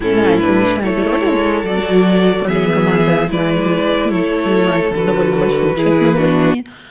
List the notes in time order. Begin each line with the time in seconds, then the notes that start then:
0.00 A2 C#4 E4 A4
0.39 D4 B4
0.82 A3 E4 A4 C#5
1.22 G#3
1.63 F#3 F#4 D5
2.46 E3 B3 G#4 E5
3.27 G#3 E4 B4 D5
4.09 A3 A4 C#5
4.92 D3 F#4 B4
5.76 E3 E4 G#4
6.17 D4 F#4